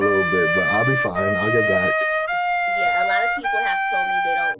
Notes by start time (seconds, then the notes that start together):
0.00 D5
1.14 D#5
2.26 F5
3.43 G5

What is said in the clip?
little bit. But I'll be fine. I'll get back. Yeah, a lot of people have told me they don't